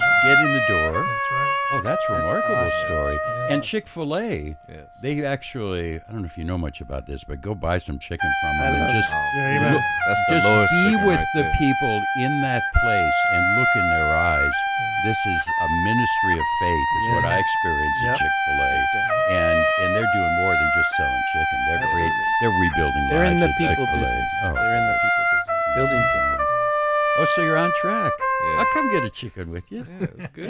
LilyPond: \new Staff \with { instrumentName = "trumpet" } { \time 4/4 \tempo 4 = 66 f''8 dis''8 cis''4 dis''2 | f''1~ | f''4 g''4 gis''4 f''4 | g''2 f''2 |
g''4 a''4 ais''4 a''4 | g''4 dis''4 f''4 g''4 | a''4 g''2 f''4 | e''4 d''2 c''4 | }